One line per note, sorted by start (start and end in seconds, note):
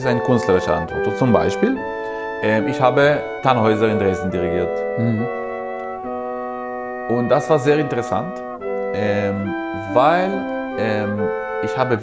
0.00 0.87 A3
0.00 0.90 F#4
0.00 0.87 C5
0.00 0.86 A5
0.87 1.75 G3
0.87 1.73 G4
0.87 1.71 B4
0.87 1.74 G5
1.71 2.55 C#4
1.71 2.58 E4
1.71 3.43 A4
1.71 2.59 A5
2.55 2.98 D4
2.55 3.01 D4
2.55 4.30 F#5
3.01 3.43 C#4
3.01 3.42 E4
3.42 3.86 B3
3.42 4.28 F#4
3.42 5.16 D5
3.88 4.31 A3
4.30 5.15 G#3
4.30 5.17 B3
4.30 6.02 E5
5.15 6.01 A#3
5.15 8.60 F#4
5.15 6.00 C#5
6.00 8.59 B3
6.00 10.29 B4
6.00 8.60 D#5
8.59 9.01 G3
8.59 9.43 B3
8.59 9.45 E5
9.01 9.42 F#3
9.42 9.85 E4
9.42 10.71 E4
9.42 11.16 G5
9.86 10.29 D4
10.29 10.73 C4
10.29 11.99 C5
10.71 11.16 B3
10.71 11.14 G4
11.16 11.99 A3
11.16 11.99 A4
11.16 11.99 F#5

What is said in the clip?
ist eine künstlerische Antwort. Und zum Beispiel, ähm, ich habe Tannhäuser in Dresden dirigiert. Und das war sehr interessant, ähm, weil ähm, ich habe